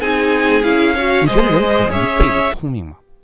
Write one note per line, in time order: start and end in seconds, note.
0.00 0.63 C4
0.00 0.63 D#4
0.00 0.94 G#4
0.00 0.63 G#5
0.63 1.27 C#4
0.63 0.94 E4
0.63 1.25 F5
0.94 1.25 F#4
0.94 1.26 C#5
1.25 1.88 G#3
1.25 2.52 G#4
1.25 1.90 C5
1.25 1.89 D#5
1.88 2.52 C#4
1.88 2.53 C#5
1.88 2.54 E5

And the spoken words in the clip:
嗯，你觉得人可能一辈子聪明吗？